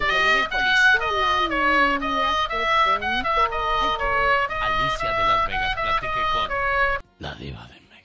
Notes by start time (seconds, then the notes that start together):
0.00 D#5
0.50 F#5
1.00 D#5
1.49 C#5
2.00 D#5
2.49 E5
3.01 F#5
3.23 E5
3.51 D#5
3.98 C#5
4.48 D#5
4.98 E5
5.51 F#5
5.76 E5
6.01 D#5
6.49 C#5